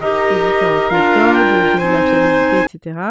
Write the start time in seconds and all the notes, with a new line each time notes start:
0.00 D#4 G4 A#4 D#5
0.89 D4 F4 F5
1.34 G5
1.77 C4 D#4 C5 G#5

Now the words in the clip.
des différentes méthodes, de la fiabilité, etc.